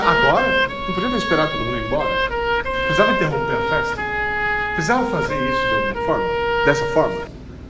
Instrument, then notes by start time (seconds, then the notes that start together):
oboe
0.00 A#4
0.36 C5
0.68 C#5
1.98 C5
2.30 A#4
2.64 C5
3.31 A#4
3.96 G#4
4.96 A#4
5.29 C5
5.94 A#4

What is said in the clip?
agora? Não podia ter esperado todo mundo ir embora? Precisava interromper a festa? Precisava fazer isso de alguma forma? Dessa forma?